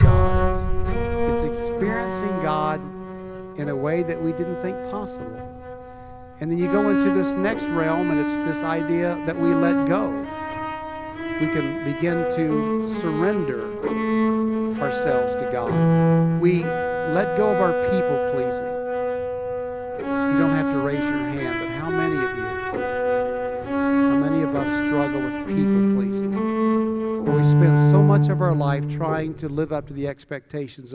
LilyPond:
\new Staff \with { instrumentName = "double bass" } { \time 4/4 \tempo 4 = 66 fis4 ais4 fis2 | b2.~ b16 cis'8.~ | cis'16 d'2 cis'4 dis'8.~ | dis'16 e'4 b8 a8 gis4 a8.~ |
a16 b4 e4 b4.~ b16~ | b2 cis'4 d'8 e'8 | fis'4 b4 cis'4 d'4 | g4 a4 d2 | }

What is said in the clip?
God, it's, it's experiencing God in a way that we didn't think possible. And then you go into this next realm, and it's this idea that we let go. We can begin to surrender ourselves to God. We let go of our people pleasing. You don't have to raise your hand, but how many of you how many of us struggle with people pleasing, where we spend so much of our life trying to live up to the expectations